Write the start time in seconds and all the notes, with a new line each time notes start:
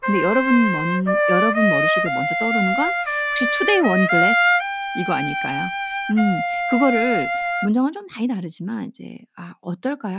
0.02 C5
1.06 D5
1.54 D#5
2.05 F5
3.05 D5
3.83 D#5
4.08 F5
4.59 G5
6.16 F5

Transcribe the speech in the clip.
근데 여러분 먼, 여러분 머릿속에 먼저 떠오르는 건 혹시 today one glass? 이거 아닐까요? 음, 그거를 문장은 좀 많이 다르지만 이제 아, 어떨까요?